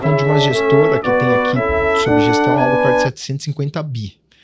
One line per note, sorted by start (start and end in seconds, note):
0.00 0.50 C#4
0.00 0.27 E4
0.00 0.52 G#4
0.00 1.02 E5
0.27 0.53 D4
0.50 1.02 A3
0.50 1.04 C#4
0.50 1.04 A4
1.02 1.53 B3
1.02 1.56 F#4
1.02 1.56 B4
1.02 1.54 D5
1.53 2.05 C#4
1.53 2.07 E4
1.53 2.59 A4
1.53 2.05 E5
2.05 2.58 D4
2.05 3.09 D4
2.05 2.56 F#5
2.57 3.09 B3
2.57 3.09 B4
2.57 3.09 G#5